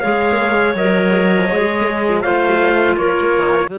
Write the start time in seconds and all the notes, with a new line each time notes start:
0.00 G#3 G#4 C#5 F5
0.74 F#3 A#4 D#5
1.50 G#3 G#4
2.21 A3 F4 C5 F5
2.96 A#3 A#4 C#5